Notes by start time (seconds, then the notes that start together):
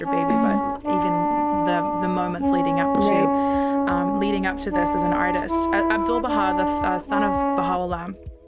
0.00 C#4
0.80 D4
2.34 C#4
4.67 D4
5.45 E4
6.23 D4
7.05 C#4